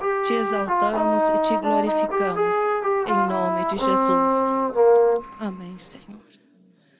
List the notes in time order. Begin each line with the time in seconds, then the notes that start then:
0.00 G4
0.67 F4
0.96 D#4
1.63 D4
1.85 D#4
2.10 G4
2.35 G#4
2.82 G4
3.07 F4
3.28 E4
3.79 C4
4.73 A#3